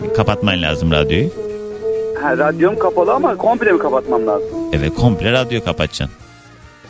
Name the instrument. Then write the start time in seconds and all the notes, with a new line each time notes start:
tuba
0.00 A3
0.23 B3
0.45 C4
0.66 B3
0.89 A3
1.35 G#3
1.80 A3
2.24 E3
2.72 A3
2.92 G#3
3.16 F#3
3.57 G#3
4.06 A3
4.51 E4
4.96 A#3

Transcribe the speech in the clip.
kapatman lazım radyoyu. Ha, radyom kapalı ama komple mi kapatmam lazım? Evet komple radyo kapatacaksın.